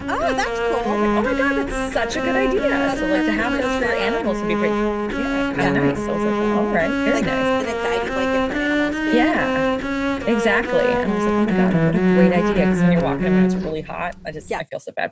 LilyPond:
\new Staff \with { instrumentName = "cello" } { \time 4/4 \tempo 4 = 141 cis'8 c'8 ais4 gis4 cis'4 | c'8 ais8 c'4 cis'4 dis'4 | cis'8 c'8 ais4 gis2 | cis'4 cis4 gis2 |
cis'4 c'4 ais4 c'4 | d'4 dis'4 c'4 cis'4 | ais4 b4 gis4 fis8 e8 | fis4 gis8 fis8 f8 cis8 fis4 | }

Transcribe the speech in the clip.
Oh, that's cool. I cool. was like, oh my god, that's such a good idea. That's so like to have for those for your animals would be pretty, yeah, kind of nice. So I was like, oh, all right, very like- nice. An anxiety blanket for animals too. Yeah, exactly. And I was like, oh my god, what a great idea! Because when you're walking and when it's really hot, I just Yeah. I feel so bad.